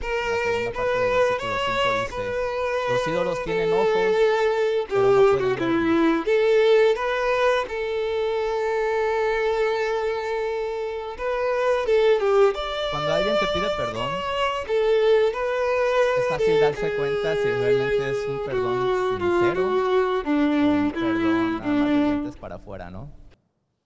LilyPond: \new Staff \with { instrumentName = "violin" } { \time 4/4 \tempo 4 = 86 ais'4 b'4 cis''4 b'4~ | b'4 a'2 g'8. fis'16 | e'4 a'4 b'4 a'4~ | a'1 |
b'4 a'8 g'8 d''2 | cis''4 a'4 b'4. a'8 | gis'2~ gis'8 fis'4 f'8 | fis'4 d'4 e'4 d'4 | }